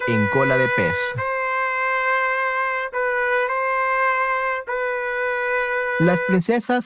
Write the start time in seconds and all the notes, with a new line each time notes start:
0.00 B4
1.17 C5
2.92 B4
3.48 C5
4.67 B4